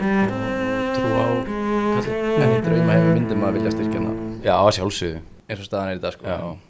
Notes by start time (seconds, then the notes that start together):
0.00 G3
0.29 C4
1.46 G#3
2.05 A3
2.63 E3
3.22 A2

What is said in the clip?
og, og trú á kallin en í drauma heimi myndi maður vilja styrkja hana já, sjálfsögðu eins og staðan er í dag sko Já.